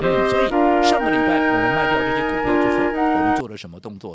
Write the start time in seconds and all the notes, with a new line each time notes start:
0.00 C4 G4 C5 D#5
0.49 D4 F4 A#4 F5
0.99 D#4 G5
1.97 G#5
2.43 D4 F4
2.91 D#4 F#5